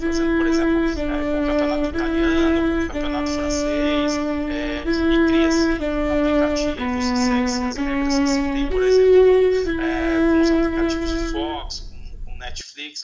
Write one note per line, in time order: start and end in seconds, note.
0.00 0.95 E4
0.95 1.92 D4
1.93 2.89 E4
2.93 4.85 D4
4.85 5.79 E4
5.79 6.76 D4
6.77 7.74 B3
7.76 8.70 C#4
8.70 9.65 F#4
9.65 11.59 E4